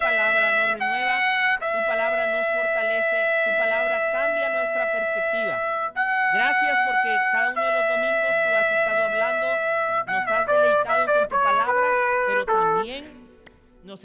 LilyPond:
\new Staff \with { instrumentName = "trumpet" } { \time 4/4 \tempo 4 = 149 e''2 fis''2 | e''1~ | e''1~ | e''2~ e''8. fis''4~ fis''16~ |
fis''2~ fis''8. e''4~ e''16~ | e''1~ | e''4 fis''8 e''8 d''4 e''8 d''8 | cis''4 b'2 a'4 | }